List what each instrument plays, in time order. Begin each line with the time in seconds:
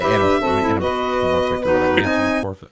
0.00 tuba E4, clarinet G4, saxophone B4, violin E5
0.19 tuba D4
0.40 tuba C4, clarinet F#4, saxophone A4
0.61 clarinet E4
0.78 tuba B3, clarinet F#4, saxophone B4, violin D#5
1.62 clarinet D#4, saxophone F#4, violin B4
2.03 tuba C4, saxophone D#5, violin G#5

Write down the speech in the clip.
Anim, anamorphic or whatever. Anthropomorphic.